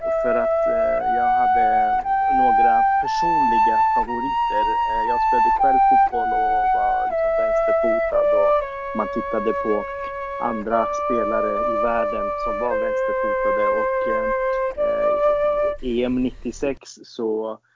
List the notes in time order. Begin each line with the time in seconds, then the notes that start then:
0.00 E5
0.99 F#5
2.03 G5
3.02 A5
4.06 A#5
5.07 A5
5.58 G5
6.10 F#5
7.10 E5
8.12 D5
8.60 C#5
10.68 D5
12.69 C5
14.75 D5